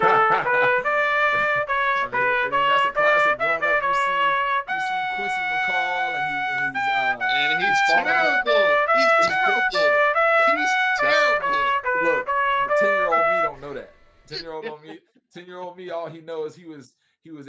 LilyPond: \new Staff \with { instrumentName = "trumpet" } { \time 4/4 \tempo 4 = 142 a'4 b'4 d''2 | cis''4 b'4 cis''4 d''4 | e''8 d''8 cis''2 fis''4~ | fis''1 |
g''4 fis''4 g''4 fis''4 | d''4 e''4 fis''4 d''4 | e''4 fis''4 d''4 cis''4 | b'4 cis''4 d''4 e''4 | }